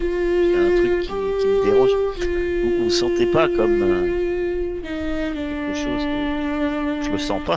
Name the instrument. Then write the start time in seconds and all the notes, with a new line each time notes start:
viola
0.00 F4
1.08 G4
2.16 F4
4.83 D#4
5.34 D4